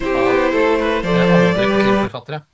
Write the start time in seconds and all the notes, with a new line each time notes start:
0.00 C4 E4 G4 C5
0.25 B3
0.52 A3 A4
0.78 B4
1.02 F3 A4 C5 D5
1.55 G3 G4 B4